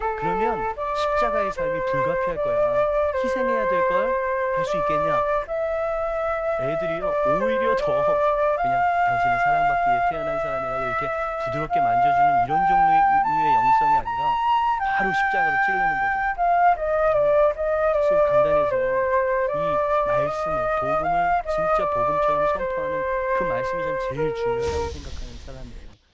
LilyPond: \new Staff \with { instrumentName = "flute" } { \time 4/4 \tempo 4 = 77 a'4 d''4 c''4 d''4 | c''2 d''4 e''4~ | e''4 d''8 c''8 d''4 f''4~ | f''4 e''2 f''4 |
g''4 a''4 ais''4 g''4~ | g''4 f''8 dis''8 d''8 dis''8 d''4 | c''4 d''4 dis''4 f''8 dis''8 | d''4 c''2 ais'4 | }